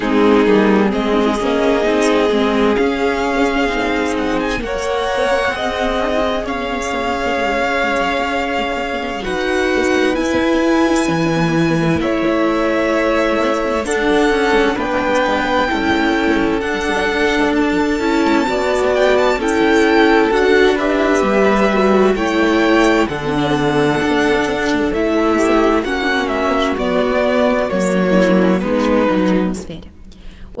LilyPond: <<
  \new Staff \with { instrumentName = "violin" } { \time 4/4 \tempo 4 = 65 gis'4 dis''2 f''4~ | f''8 fis''16 gis''16 fis''2 f''4~ | f''2 fis''4 gis''4~ | gis''4 e''2 fis''4 |
g''2 fis''4 a''4~ | a''8 g''16 a''16 g''4 fis''8 e''4. | g''4 fis''2 e''4 | fis''8 e''8 d''4 cis''4 b'4 | }
  \new Staff \with { instrumentName = "violin" } { \time 4/4 dis'4 gis'2.~ | gis'4 cis''4 dis''4 cis''4~ | cis''2 b'2~ | b'4 cis''2 a'4 |
b'4 a'2. | d''4 a'4. b'4. | cis''4 a'2~ a'8 g'8 | fis'2~ fis'8 e'8 dis'4 | }
  \new Staff \with { instrumentName = "viola" } { \time 4/4 c'8 ais8 c'8 cis'8 dis'8 c'8 cis'4 | dis'4 ais'4 gis'2~ | gis'2 fis'4 e'4~ | e'2. d'4~ |
d'4 e'4 d'4. e'8 | fis'4 e'4 fis'8 g'4 fis'8 | e'4 d'2 e'4 | cis'4 b4 ais4 b8 dis'8 | }
  \new Staff \with { instrumentName = "cello" } { \time 4/4 gis8 g8 gis8 ais8 c'8 gis8 cis'4 | c'4 ais4 c'4 cis'4~ | cis'2 dis'4 e'4 | e4 a2 d'8 cis'8 |
b4 cis'4 d'4. cis'8 | b4 cis'4 d'4 g4 | a4 d4 d'4 a4 | ais4 b4 fis4 gis8 fis8 | }
>>